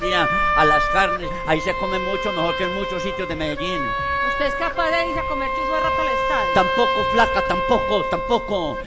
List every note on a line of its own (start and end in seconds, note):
0.00 1.18 D5
1.21 3.55 C5
3.55 4.73 C#5
4.74 8.84 C5